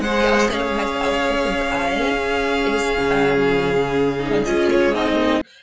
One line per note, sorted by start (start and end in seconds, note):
0.00 0.49 G#3
0.00 1.98 G#4
0.00 0.50 C5
0.00 0.50 F#5
0.50 2.97 C#4
0.50 1.97 C#5
0.50 4.44 F5
1.97 4.19 C#4
1.97 5.41 G#4
2.98 4.45 C#3
4.19 4.44 D#4
4.44 4.93 C#4
4.44 4.94 F4
4.44 4.68 D#5
4.70 4.94 C#5
4.93 5.41 C4
4.93 5.41 D#4
4.93 5.41 D#5